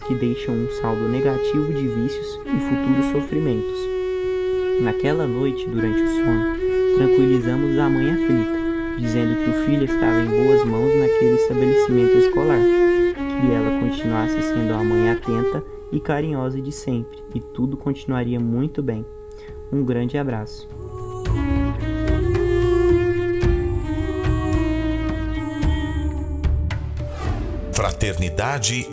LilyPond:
\new Staff \with { instrumentName = "viola" } { \time 4/4 \tempo 4 = 73 gis'2. cis'4 | fis'2. e'4 | fis'4 e'2 dis'4 | e'8 gis'8 a'4 gis'8 fis'8 f'4 |
cis'4 dis'4 f'8 g'8 gis'4~ | gis'1~ | gis'2 cis'8 dis'8 f'4~ | f'4 dis'2. | }